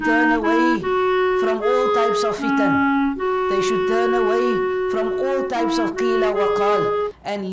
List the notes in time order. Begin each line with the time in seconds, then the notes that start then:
0.00 D#4
0.39 E4
0.80 F#4
1.58 G#4
2.37 C#4
3.16 F#4
5.54 E4
5.92 F#4
6.32 G#4